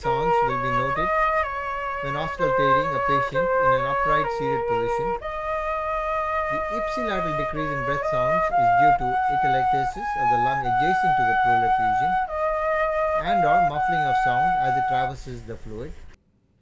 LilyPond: \new Staff \with { instrumentName = "flute" } { \time 4/4 \tempo 4 = 127 ais'4 cis''4 dis''4 cis''4~ | cis''4 c''4 cis''4 c''4 | cis''4 ais'2 dis''4~ | dis''1 |
cis''4 dis''4 f''4 fis''4~ | fis''4 gis''4. fis''4.~ | fis''2 dis''2 | f''4 fis''2. | }